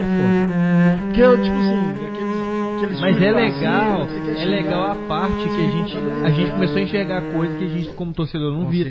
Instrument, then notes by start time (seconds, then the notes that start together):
cello
0.00 F#3
0.48 F3
0.98 G3
1.94 G#3
2.90 C#3
3.94 D#3
4.91 G#3
5.89 D3
6.88 D#3